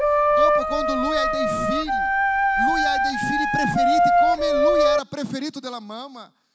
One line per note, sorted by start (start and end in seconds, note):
0.00 0.59 D5
0.59 1.84 D#5
1.86 3.11 G5
3.11 3.73 G#5
3.74 4.36 F5
4.38 4.99 D5